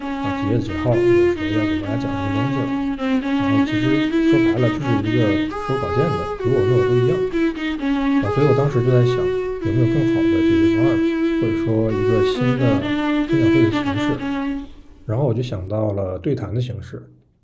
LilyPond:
\new Staff \with { instrumentName = "viola" } { \time 4/4 \tempo 4 = 131 cis'4. dis'8 f'4 dis'4 | cis'2~ cis'8 c'8 cis'4 | dis'4 e'4 dis'8 cis'8 dis'4 | gis'2 fis'2 |
e'8 dis'8 cis'4 gis'4 fis'4~ | fis'4 e'2.~ | e'2 fis'4 b8 cis'8 | d'4 e'4 d'16 cis'16 d'8 cis'4 | }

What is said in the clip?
啊几月几号有谁要给大家讲什么东西了。然后其实说白了就是一个收稿件的，有我没有都一样，啊，所以我当时就在想。有没有更好的解决方案，或者说一个新的分享会的形式？然后我就想到了对谈的形式，